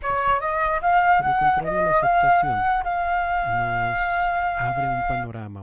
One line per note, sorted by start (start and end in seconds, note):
0.02 0.40 C#5
0.40 0.80 D#5
0.81 1.21 F5
1.21 1.62 F#5
1.63 2.02 D#5
2.02 2.43 F5
2.43 2.83 F#5
2.84 5.27 F5